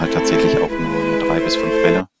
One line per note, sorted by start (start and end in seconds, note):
0.00 0.67 A3
0.00 0.67 C4
0.00 0.67 E4
0.00 0.68 A4
0.67 1.36 G#3
0.67 2.01 E4
0.67 1.37 B4
0.67 1.69 B4
1.37 2.01 A3
1.37 2.01 C5
1.69 2.01 A4